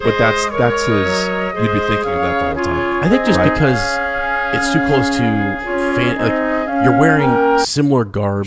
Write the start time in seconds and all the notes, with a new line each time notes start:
0.00 G#3 G#4 C5 D#5
0.50 A#4 C#5
0.89 D#5
1.01 F#3
1.53 G#3 G#4 C5
2.03 C#3 C#5 F5
2.55 F4 G#4 C#5
3.05 C4 G#4 D#5
3.23 D#4
3.57 C#4 F5
4.61 C#3
5.63 C#4 F4 C#5
6.14 C4 D#4 D#5
6.66 C#4 F5
7.17 A#3 A#4 G5